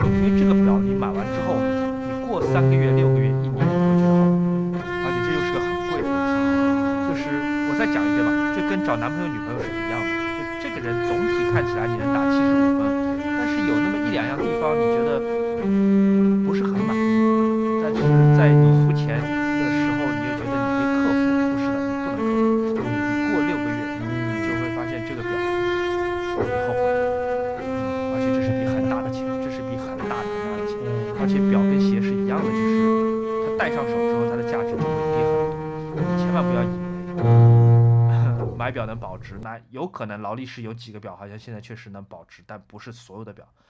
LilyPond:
\new Staff \with { instrumentName = "double bass" } { \time 4/4 \tempo 4 = 50 g4 c'4 c4 f4 | f'4 cis'4 d'2 | e'4 f'4 cis'4 d'4 | ais4 g4 a4 d4 |
d'4 cis'4. a8 d'4 | e'4 f'4 b4 c'4~ | c'4 gis4 g4 a4 | ais4 dis4 f4 ais,4 | }